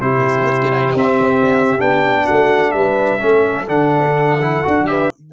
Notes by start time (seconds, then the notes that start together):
0.00 C3 E4 G4 C5
0.93 C4 E5
1.77 B3 D4 G5
2.24 A3 F#4 F#5
2.71 G3 B4 E5
3.19 A3 C#4 A4
3.68 D3 D4 F#5
4.41 E4
4.63 D4 F#4
4.86 G4 B4 E5